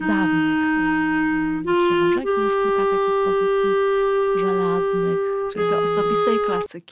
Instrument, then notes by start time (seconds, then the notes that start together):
clarinet
0.00 D#4
1.64 F4
2.22 G4
5.55 G#4